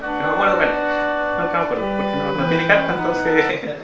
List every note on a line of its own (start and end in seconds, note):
0.00 1.77 B3
0.00 1.76 D4
0.00 1.75 F#4
0.00 2.33 D5
1.76 2.34 G3
1.76 2.34 G4
1.76 3.22 B4
2.34 2.93 E3
2.34 2.63 B3
2.34 2.94 G5
2.67 2.94 C#4
2.94 3.53 B3
2.94 3.52 D#4
2.94 3.52 F#5
3.24 3.53 A4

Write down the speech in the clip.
que no me acuerdo cuál es. Nunca me acuerdo, porque no, tiene carta, entonces